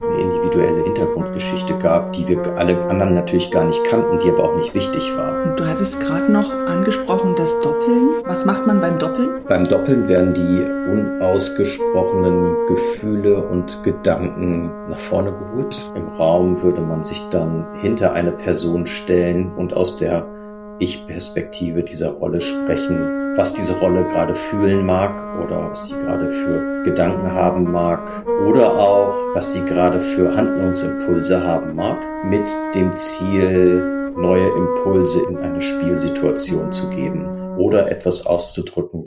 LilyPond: \new Staff \with { instrumentName = "bassoon" } { \time 4/4 \tempo 4 = 51 ais4 fis4 f4 ais4 | c'4 cis'8 c'8 ais4 c'4 | cis'2 ais4 gis4~ | gis1~ |
gis2. cis'4 | dis'4 gis4 cis'4 fis8 gis8 | ais8 b8 cis'2 dis'4~ | dis'8 cis'8 b4 cis'4 fis4 | }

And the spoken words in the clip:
eine individuelle Hintergrundgeschichte gab, die wir alle anderen natürlich gar nicht kannten, die aber auch nicht wichtig war. Und du hattest gerade noch angesprochen, das Doppeln. Was macht man beim Doppeln? Beim Doppeln werden die unausgesprochenen Gefühle und Gedanken nach vorne geholt. Im Raum würde man sich dann hinter eine Person stellen und aus der ich-Perspektive dieser Rolle sprechen, was diese Rolle gerade fühlen mag oder was sie gerade für Gedanken haben mag oder auch, was sie gerade für Handlungsimpulse haben mag, mit dem Ziel, neue Impulse in eine Spielsituation zu geben oder etwas auszudrücken,